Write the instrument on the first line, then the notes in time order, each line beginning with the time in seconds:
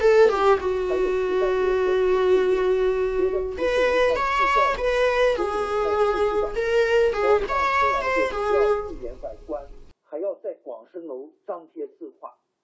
viola
0.00 A4
0.29 G4
0.59 F#4
3.57 B4
4.16 C#5
4.77 B4
5.35 G#4
6.55 A#4
7.13 G#4
7.48 C#5
8.01 C5
8.31 G#4